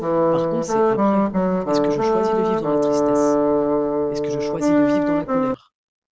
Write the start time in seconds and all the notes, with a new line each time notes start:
0.00 E3
0.67 A3
0.96 G3
1.33 F#3
1.65 D3
1.97 A3
2.62 D3
4.58 D4
5.27 C4